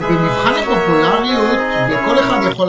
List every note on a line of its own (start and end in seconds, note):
0.00 0.65 G#3
0.00 0.63 G#4
0.00 0.62 B4
0.00 1.26 E5
0.62 1.26 A#3
0.62 1.57 F#4
0.62 1.25 C#5
1.26 1.89 C4
1.26 2.23 G#4
1.26 1.90 D#5
1.57 1.89 D#4
1.90 2.53 C#4
1.90 2.53 E4
1.90 2.53 C#5
2.23 2.53 A#4